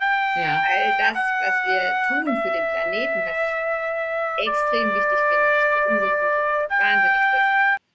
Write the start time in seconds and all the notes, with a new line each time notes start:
0.00 G5
1.14 F#5
2.26 E5
4.45 D5
6.69 G5